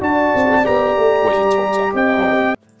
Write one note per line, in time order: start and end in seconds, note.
0.00 0.32 D4
0.00 0.64 F#4
0.00 1.93 D5
0.00 0.65 A5
0.34 0.66 C4
0.64 0.97 B3
0.64 2.55 G4
0.64 1.93 A#5
0.97 1.28 A3
1.28 1.91 G3
1.93 2.55 C4
1.93 2.55 D#5
1.93 2.55 G5